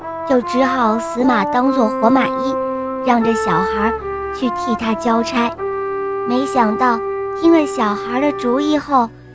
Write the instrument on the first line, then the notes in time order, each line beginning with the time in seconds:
trombone
0.00 E4
0.40 F4
0.79 E4
1.22 D4
1.59 C4
3.20 A4
4.00 G4
4.41 F4
4.80 E4
5.58 G4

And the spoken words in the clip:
就只好死马当做活马医，让这小孩去替他交差。没想到听了小孩的主意后，